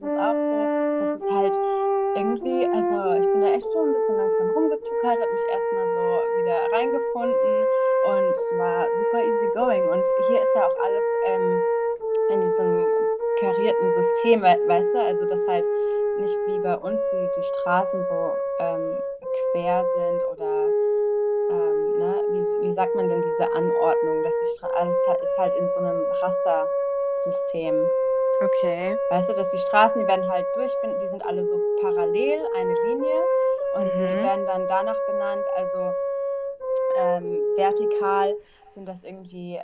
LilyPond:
\new Staff \with { instrumentName = "horn" } { \time 4/4 \tempo 4 = 50 d'4 g'4 f'8 g'8 a'4 | ais'2 c''4 ais'4 | c''4 ais'4 a'4 ais'4 | gis'2 cis''2 |
c''4 gis'2 ais'4~ | ais'8 c''8 cis''2 c''4 | cis''2 gis'4 ais'8 c''8 | cis''2~ cis''8 c''8 gis'4 | }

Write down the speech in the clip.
das auch so, dass es halt irgendwie, also ich bin da echt so ein bisschen langsam rumgetuckert, habe mich erstmal so wieder reingefunden und es war super easy going. Und hier ist ja auch alles ähm, in diesem karierten System, weißt du? Also, dass halt nicht wie bei uns die, die Straßen so ähm, quer sind oder ähm, ne? wie, wie sagt man denn diese Anordnung, dass die Straße alles ist halt in so einem Rastersystem. Okay. Weißt du, dass die Straßen, die werden halt durch, die sind alle so parallel, eine Linie und mhm. die werden dann danach benannt, also ähm, vertikal sind das irgendwie